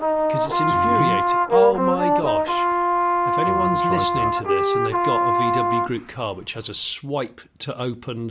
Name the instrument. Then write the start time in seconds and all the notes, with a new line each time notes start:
trombone
0.00 D#4
0.51 F4
1.49 A#3
1.76 C4
1.97 D4
2.24 D#4
2.47 F4
4.45 G4
4.92 F4